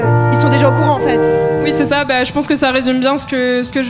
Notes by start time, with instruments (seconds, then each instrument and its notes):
0.00 tuba A#2, trombone D4, horn F4, trumpet A#4
0.95 tuba D#3, trombone A#3, horn D#4, trumpet G4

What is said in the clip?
ils, sont déjà au courant en fait. Oui, c'est ça, bah, je pense que ça résume bien ce que, ce que je